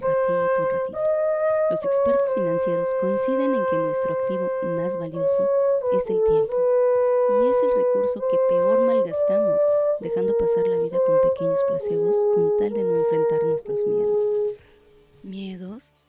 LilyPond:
\new Staff \with { instrumentName = "horn" } { \time 4/4 \tempo 4 = 132 c''2 dis''2 | cis''4 c''2.~ | c''2.~ c''16 cis''8.~ | cis''8. b'8 a'4 b'4.~ b'16~ |
b'2 c''2 | d''2 ais'2 | c''4 cis''4 gis'2 | ais'2 gis'2 | }